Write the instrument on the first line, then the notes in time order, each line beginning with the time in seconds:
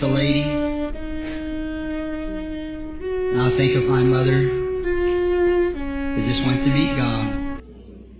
viola
0.00 D4
0.92 D#4
3.00 F#4
4.83 F4
5.74 C#4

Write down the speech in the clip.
the lady, and I think of my mother that just went to meet God